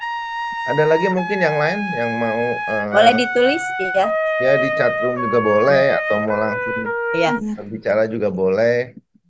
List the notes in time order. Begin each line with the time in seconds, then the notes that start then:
0.00 A#5
1.16 G#5
2.90 F#5
4.02 D#5
5.16 C#5
5.70 D#5
6.28 B4
6.85 A#4